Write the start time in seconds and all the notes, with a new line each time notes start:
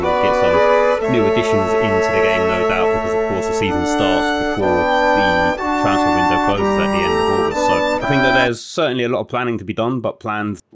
0.00 B3 F#4 B4 D5
0.51 G#4
0.97 A3 A4 C#5 E5
3.65 D4 D5 F#5
4.58 B3 D4 G5
5.57 D4 F#4 A5
6.55 G3 G4 A#5
7.03 A3
7.50 B3 D4 A5
7.99 C#4 E4 G5